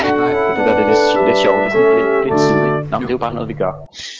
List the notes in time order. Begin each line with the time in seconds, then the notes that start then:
0.00 D4 F#4 A4 F#5
0.28 C#4 E4
0.55 B3 D4 B4
0.86 A3
1.13 G3 E5
1.71 A3 C#4 A4
2.00 G4
2.25 D3 A3 F#4 D5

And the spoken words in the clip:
Nej. det er det, der er det lidt, lidt sjovt. Det er sådan en blind, blind side, ikke? Nå, men Jo. det er jo bare noget, vi gør.